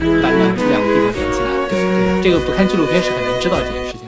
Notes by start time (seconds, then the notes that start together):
0.00 E3 G#3 E4
0.26 F#3 A3
0.54 G#3 B3 D#4 B4
0.83 E4 G#4
1.12 A#3 D#4 F#4 C#5
1.41 C#4
1.69 F#3 F#4 A#4
2.23 B3 B4 D#5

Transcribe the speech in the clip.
把两两个地方连起来了。对对对，这个不看纪录片是很难知道这件事情。